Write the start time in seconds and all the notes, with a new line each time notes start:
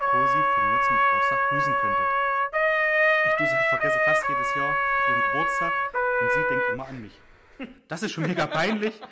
0.00 C#5
2.52 D#5
3.36 E5
3.80 D#5
4.22 C#5
5.94 B4